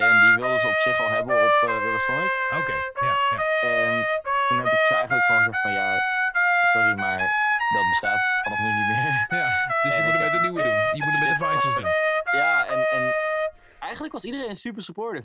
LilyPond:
\new Staff \with { instrumentName = "trumpet" } { \time 4/4 \tempo 4 = 142 f''4 dis''2 d''4 | c''2. cis''4 | dis''2 cis''4 dis''4 | f''4 fis''2 f''4~ |
f''8 fis''8 gis''4 ais''4 fis''4 | gis''2 fis''4 e''4~ | e''4 dis''4 gis''4 cis''4 | dis''4 f''4 dis''2 | }